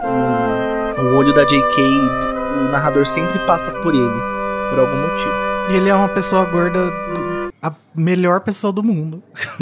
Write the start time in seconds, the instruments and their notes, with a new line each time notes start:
0.00 bassoon A3, clarinet C4, oboe C5, flute F5
0.47 flute D#5
0.93 bassoon B3, clarinet G4, flute D5, oboe D5
1.86 bassoon C4, flute D#5
2.34 oboe B4
2.82 bassoon C3, oboe C5
3.72 bassoon G3, oboe B4, flute D5
7.06 clarinet F4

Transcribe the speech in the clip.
O, o olho da J.K., o narrador sempre passa por ele, por algum motivo. E ele é uma pessoa gorda, do, a melhor pessoa do mundo.